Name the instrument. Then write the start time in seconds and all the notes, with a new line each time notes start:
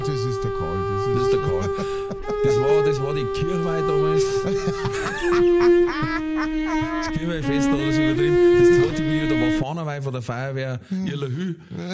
viola
0.00 G4
2.23 G#4
2.96 G4
5.21 F4
5.90 D#4
7.42 C#4
7.78 D#4
8.15 F4
8.90 D#4